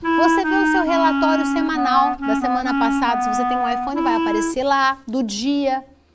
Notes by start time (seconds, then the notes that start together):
0.02 E4
0.42 D#4
0.85 C#4
1.73 B3
2.18 C#4
2.40 B3
2.62 C#4
3.04 B3
3.92 E4